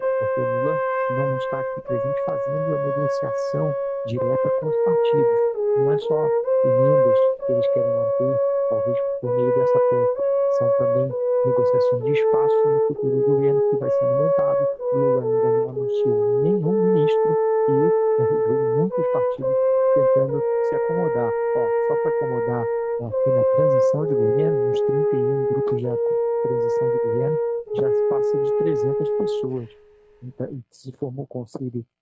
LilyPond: \new Staff \with { instrumentName = "horn" } { \time 4/4 \tempo 4 = 65 c''2 cis''2~ | cis''8 c''8 ais'4 gis'8 ais'8 c''4 | cis''2 b'4 cis''4 | b'4 a'4 gis'4 cis''4 |
b'8 a'8 gis'4 a'2~ | a'8 b'8 c''4 ais'2~ | ais'4 c''4 gis'2 | ais'2 gis'2 | }